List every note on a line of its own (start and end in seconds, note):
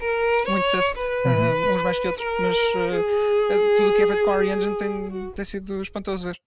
0.00 0.45 A#4
0.45 0.94 C#5
0.95 2.17 B4
2.17 2.90 A#4
2.90 5.09 G#4
5.09 5.33 F#4